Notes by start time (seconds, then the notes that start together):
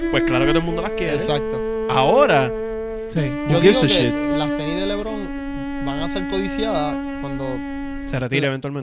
0.00 E4
0.68 A3
3.15 D4
5.08 C#4